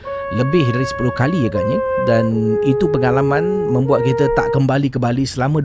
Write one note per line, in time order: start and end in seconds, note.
0.03 1.53 C#5
1.53 2.30 C5
2.32 3.84 G#4
3.84 4.61 A#4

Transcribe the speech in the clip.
Lebih dari 10 kali agaknya dan itu pengalaman membuat kita tak kembali ke Bali selama